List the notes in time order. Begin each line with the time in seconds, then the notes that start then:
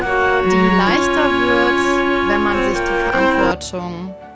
0.00 A#3 F#4 C#5 F#5
0.45 F#3 A#5
0.84 C#4 F4 G#5
2.52 C4
2.72 A#3 G5
3.12 C4 E4 C5
3.37 A#4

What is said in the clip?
die leichter wird, wenn man sich die Verantwortung